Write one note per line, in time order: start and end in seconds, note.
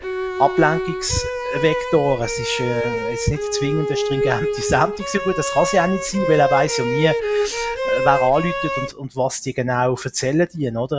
0.02 1.08 F#4
1.08 2.19 B4
2.22 3.33 A#4
3.34 4.99 G#4
4.99 6.10 C#5
6.13 6.67 C5
6.67 7.22 A#4
7.22 7.49 G#4
7.50 7.76 A#4
7.76 8.31 C5
8.34 8.89 C#5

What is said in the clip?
Ablenkungsvektoren. Es ist äh, jetzt nicht zwingend eine stringente Sendung so gut, das kann sie auch nicht sein, weil er weiß ja nie, äh, wer anläutet und, und was die genau erzählen die, oder?